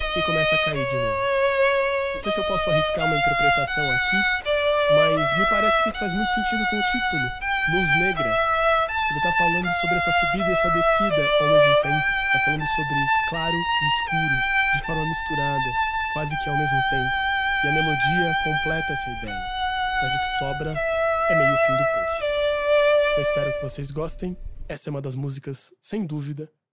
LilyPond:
\new Staff \with { instrumentName = "violin" } { \time 4/4 \tempo 4 = 81 dis''4 cis''2 dis''4 | f''4 fis''4 d''4 e''4 | fis''2 g''4 e''4 | a''4 f''4 e''4 d''4 |
g''4 a''4 ais''4 g''4 | a''2 g''2~ | g''2 fis''2 | e''2 d''2 | }